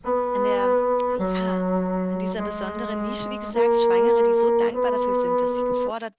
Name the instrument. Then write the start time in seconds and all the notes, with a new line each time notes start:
bassoon
0.04 B3
1.18 F#3
2.38 G#3
3.53 A#3
4.72 B3